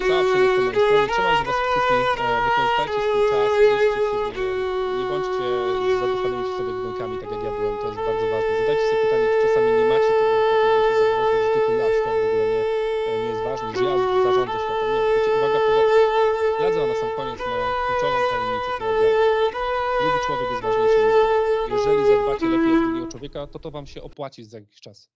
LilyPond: \new Staff \with { instrumentName = "violin" } { \time 4/4 \tempo 4 = 83 fis'4 gis'8 ais'8 b'4 ais'4 | gis'2 fis'2~ | fis'2 gis'4 a'4~ | a'1~ |
a'2. fis'4 | a'1 | b'2 a'4 b'4~ | b'8 a'4. gis'4 e'4 | }